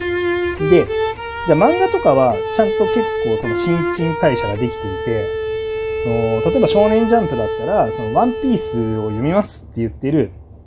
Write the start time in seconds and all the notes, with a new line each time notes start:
0.00 F4
0.58 G4
0.87 A4
1.16 A#4
2.31 A4
3.43 F4
3.98 A#4
4.56 A4